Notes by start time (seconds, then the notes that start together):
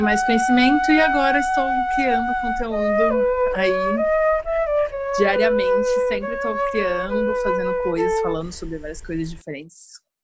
0.00 F#5
2.70 D#5
3.10 B4
3.55 C#5
3.97 D#5
4.44 E5
4.66 D5
4.90 C#5
5.32 B4
6.20 C#5
7.08 B4
7.96 A4